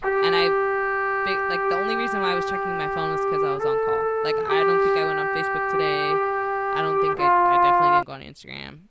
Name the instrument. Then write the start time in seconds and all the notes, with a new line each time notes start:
trombone
0.03 G4
3.59 A4
4.48 G4
7.17 F4